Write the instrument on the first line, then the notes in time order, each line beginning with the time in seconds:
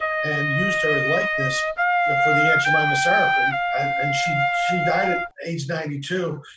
trumpet
0.00 D#5
1.76 F5
2.64 G5
3.52 F5